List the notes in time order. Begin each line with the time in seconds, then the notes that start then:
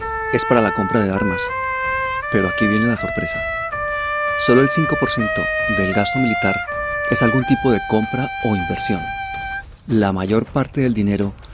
0.00 A4
1.14 B4
1.48 C5
2.22 D5
2.97 E5
3.70 D5
5.18 D#5
5.91 F5
6.66 D5
7.41 G5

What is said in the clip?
es para la compra de armas. Pero aquí viene la sorpresa. Solo el 5% del gasto militar es algún tipo de compra o inversión. La mayor parte del dinero